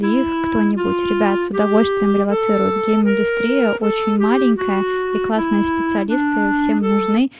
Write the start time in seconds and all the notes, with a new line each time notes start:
0.00 E4
0.75 F4
1.51 G4
2.28 A4
3.03 A#4
3.80 A4
4.18 G4
4.55 F#4
5.35 E4
6.07 D4
6.81 A4